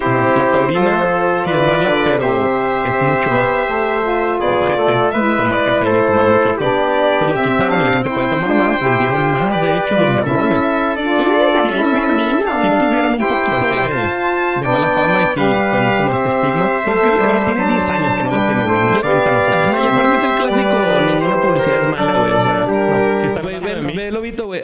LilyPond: <<
  \new Staff \with { instrumentName = "violin" } { \time 4/4 \tempo 4 = 82 c''2 d''4 e''4~ | e''2 d''4 e''8 d''8 | c''4 d''4 e''8 f''8 g''4~ | g''4 d''4 e''4 d''4 |
e''4 f''4 g''4 a''4 | g''4 f''4 e''2 | a''4 g''4 f''4 e''4 | d''4 c''4 d''4 ais'4 | }
  \new Staff \with { instrumentName = "trumpet" } { \time 4/4 g'4 a'4 b'4 c''4~ | c''2 gis'8 a'8 b'4 | a'4 g'2 c''4~ | c''4 b'4 a'2~ |
a'2 c''2 | d''4 b'4 c''2~ | c''4 b'8 c''8 d''4 c''4 | b'4 c''8 ais'8 a'4 g'4 | }
  \new Staff \with { instrumentName = "saxophone" } { \time 4/4 e'4 f'2 g'4~ | g'4. f'4. e'4~ | e'4 d'4 c'8 d'8 e'8 f'8 | g'4. f'8 e'4 f'4 |
e'4 d'4 g'4 f'4 | d'4 g'2 a'4 | d'2 g'2~ | g'2 d'2 | }
  \new Staff \with { instrumentName = "bassoon" } { \time 4/4 c'4 f4 e8 d8 c4 | c'8 b8 a4 b8 a8 gis4 | a4 b4 c'4. d'8 | e'8 f'8 g'8 g8 cis'4 d'4 |
cis'4 d'4 e'4 f'4 | b4 g4 c'4 a8 g8 | fis4 g8 a8 b4 c'4 | g8 f8 e4 fis4 g4 | }
>>